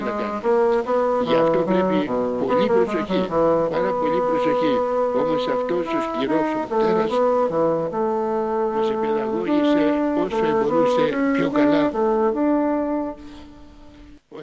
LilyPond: \new Staff \with { instrumentName = "bassoon" } { \time 4/4 \tempo 4 = 146 gis4 ais4 b4 e4 | fis4 b,4 b8 ais8 gis8 fis8 | e4 b2.~ | b2~ b16 e'4 dis'8.~ |
dis'16 a4 b4 e4 a8.~ | a2. d'4~ | d'4 a4 b4 cis'4 | d'4 a4 d'2 | }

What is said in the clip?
θα κάνει. Γι' αυτό πρέπει πολύ προσοχή πάρα πολύ προσοχή. Όμως αυτός ο σκληρός ο πατέρας μας επαιδαγώγησε όσο μπορούσε πιο καλά. Ο